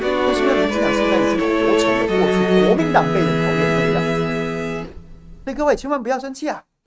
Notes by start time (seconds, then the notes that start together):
0.00 B3 D4 F#4 D5
0.34 A3
0.68 G#3 E4 B4
1.37 A3 A4 C#5
2.08 F#3 F#4 D#5
2.76 E3 B3 G#4 E5